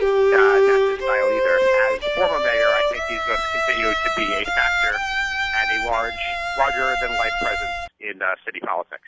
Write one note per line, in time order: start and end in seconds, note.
0.00 0.98 G4
1.00 1.99 C5
2.01 2.94 D5
2.94 4.41 E5
4.44 4.92 F5
4.92 5.90 G5
5.92 7.88 F5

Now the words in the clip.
uh, that's his style either. As former mayor, I think he's going to continue to be a factor and a large, larger than life presence in uh, city politics.